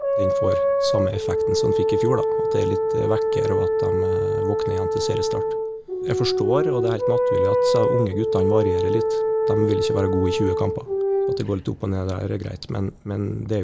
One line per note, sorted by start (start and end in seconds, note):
0.00 1.11 C#5
1.12 5.84 A4
5.88 6.98 F#4
6.98 8.09 B4
8.10 10.86 A4
10.86 11.41 G4